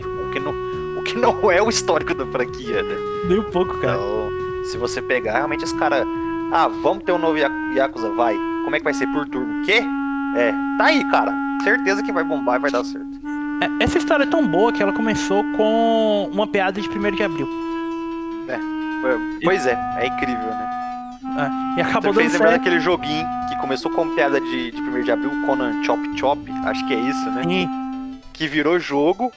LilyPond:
\new Staff \with { instrumentName = "clarinet" } { \time 4/4 \tempo 4 = 68 fis'2. gis'4 | fis'2 e'2 | dis'4 e'4 cis'8 d'8 cis'4~ | cis'2. d'4~ |
d'2. e'4~ | e'4 dis'4 b2 | c'4 d'8 c'8 b4 e'4 | d'2 c'2 | }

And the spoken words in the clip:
Tipo, o, que não, o que não é o histórico da franquia, né? Nem um pouco, cara. Então, se você pegar, realmente os caras. Ah, vamos ter um novo Yakuza? Vai. Como é que vai ser por turno? Quê? É, tá aí, cara. Certeza que vai bombar e vai dar certo. É, essa história é tão boa que ela começou com uma piada de 1 de abril. É, é. Pois é, é incrível, né? É, e acabou Você fez lembrar daquele joguinho que começou com piada de, de 1 de abril, Conan Chop Chop, acho que é isso, né? Sim. Que virou jogo,